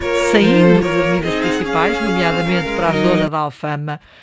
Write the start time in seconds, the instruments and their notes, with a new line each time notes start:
0.00 cello A#3, viola F4, violin A#4 C#5
0.40 cello F3, violin C5
0.62 violin A4
0.80 cello A#3, violin A#4 C#5
1.22 cello C4, viola D#4, violin G#4 D#5
1.42 violin F5
1.51 violin F#5
1.62 cello C#4, viola C#4, violin F5
2.25 cello C4
2.45 cello A#3, violin A#4
2.65 cello G#3
2.86 cello F#3, viola D#4, violin D#5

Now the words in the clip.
Saindo das avenidas principais, nomeadamente para a zona da Alfama